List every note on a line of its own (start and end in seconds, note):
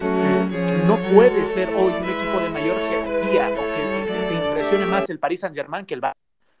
0.00 0.52 F#3
0.00 0.50 A3
0.00 0.51 C#4
0.00 0.49 F#4
0.49 1.02 F3
0.49 1.01 C#4
0.49 1.00 G#4
0.49 1.76 C#5
1.00 1.28 F#3
1.00 1.53 F#4
1.00 2.01 A4
1.28 1.49 G#3
1.49 2.00 A3
1.49 4.07 E4
1.79 2.03 D5
2.01 2.56 G#3
2.01 2.52 B4
2.01 2.54 E5
2.52 3.04 A3
2.52 3.03 A4
2.52 3.05 C#5
3.04 3.55 G#3
3.04 3.55 B4
3.04 3.54 B4
3.54 3.81 A3
3.54 4.55 A4
3.54 4.06 C#5
3.81 4.07 G3
4.07 4.32 F#3
4.07 4.32 A3
4.07 4.58 D5
4.32 4.44 E3
4.32 4.84 D4
4.46 4.58 D3
4.57 5.06 A3
4.57 5.06 G4
4.57 5.06 E5
4.84 5.06 C#4